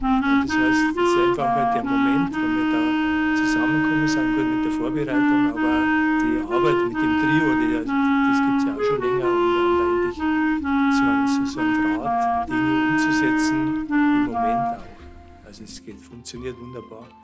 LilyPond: \new Staff \with { instrumentName = "clarinet" } { \time 4/4 \tempo 4 = 130 c'8 cis'8 dis'4 f'4 ais4 | cis'4 dis'2.~ | dis'2. d'4 | dis'2 f'4 dis'4~ |
dis'4 cis'2 gis'8 fis'8 | f'2 dis'4 cis'4~ | cis'4 dis'4 ais4 dis'4~ | dis'2 d'4 ais4 | }